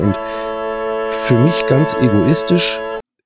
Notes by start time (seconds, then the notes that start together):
0.00 A3 E4 A4 C#5